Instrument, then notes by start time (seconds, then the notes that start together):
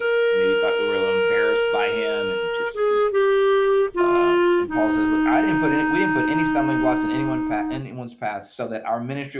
clarinet
0.00 A#4
2.74 G#4
3.11 G4
3.94 F4
4.66 D#4